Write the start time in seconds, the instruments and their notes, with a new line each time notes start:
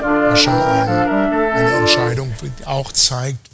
0.00 bassoon D3, clarinet D4, oboe F4, flute D5
0.43 bassoon E3, oboe A#4, flute G5
0.64 clarinet C#4
0.85 bassoon F3, clarinet D4, oboe A4, flute F5
1.05 bassoon G3, oboe A#4, flute E5
1.30 bassoon A3, oboe A4
1.49 clarinet C#4
1.69 bassoon D3, clarinet F4, flute D5